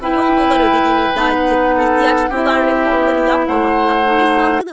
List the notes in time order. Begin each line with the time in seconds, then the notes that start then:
0.00 E4 B4 G5
1.14 B3 D#4 F#5
1.76 A4
2.29 C4 E4 G4 E5
2.89 B3
3.46 A3 C5 F#5
4.05 D#4